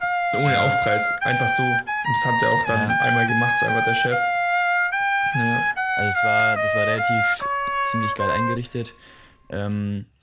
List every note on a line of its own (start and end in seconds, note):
0.00 1.20 F5
1.20 1.82 G5
1.86 2.04 G#5
2.04 2.65 A#5
2.65 2.85 G#5
2.88 3.28 G5
3.28 3.68 G#5
3.68 4.09 G5
4.11 4.91 F5
4.91 5.32 G5
5.32 5.73 G#5
5.76 6.15 F#5
6.15 6.55 F5
6.55 6.97 D#5
6.97 7.38 F5
7.40 8.18 C#5
8.18 8.59 C5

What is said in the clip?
Ohne Aufpreis. Einfach so. Und das hat er auch dann Ja. einmal gemacht, so einfach der Chef. Ja. Also es war, das war relativ ziemlich geil eingerichtet. Ähm,